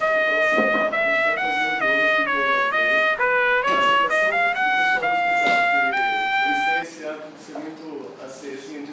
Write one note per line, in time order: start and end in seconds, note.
0.00 0.91 D#5
0.91 1.36 E5
1.36 1.81 F#5
1.81 2.26 D#5
2.26 2.71 C#5
2.71 3.17 D#5
3.18 3.62 B4
3.62 4.08 C#5
4.09 4.31 D#5
4.31 4.54 F5
4.55 5.00 F#5
5.01 5.92 F5
5.92 6.82 G5